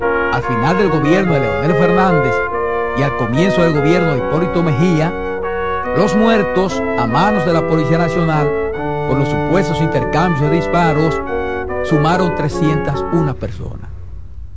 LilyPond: <<
  \new Staff \with { instrumentName = "trumpet" } { \time 4/4 \tempo 4 = 144 ais'4 cis''4. dis''8 f''4 | dis''4 f''4 d''2 | dis''4 f''4 fis''2~ | fis''4 cis''4 dis''2 |
e''4 dis''4 e''2~ | e''4 fis''2. | d''4 e''2 fis''4 | d''4 b'4 cis''4 a'4 | }
  \new Staff \with { instrumentName = "horn" } { \time 4/4 f'4 ais'4. c''8 cis''4 | c''2 ais'2 | fis'4 b'2 ais'8 gis'8 | ais'2 b'2 |
a'4 b'2. | a'1~ | a'4 b'4 a'8 g'8 fis'4~ | fis'4 f'8 fis'8 gis'4 fis'4 | }
  \new Staff \with { instrumentName = "trombone" } { \time 4/4 cis'4 f'4 fis'4 gis'4~ | gis'4 f'2. | dis'4 gis'4 cis'2~ | cis'4 fis'2. |
e'4 fis'4 g'2 | cis'4 d'2.~ | d'2 cis'2 | b8 cis'8 d'4 cis'2 | }
  \new Staff \with { instrumentName = "tuba" } { \time 4/4 ais2 dis4 cis4 | gis4 a4 ais2 | b4 gis4 fis2~ | fis2 b2 |
c'4 b4 e2 | a4 d2~ d8 e8 | fis4 g4 a4 ais4 | b8 a8 gis8 fis8 f4 fis4 | }
>>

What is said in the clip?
al final del gobierno de Leonel Fernández y al comienzo del gobierno de Hipólito Mejía, los muertos a manos de la Policía Nacional por los supuestos intercambios de disparos sumaron 301 personas.